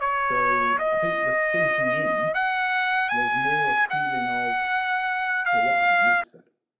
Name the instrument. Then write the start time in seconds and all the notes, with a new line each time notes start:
trumpet
0.00 C#5
0.78 D#5
2.34 F#5
3.09 G#5
3.90 F#5
5.45 F5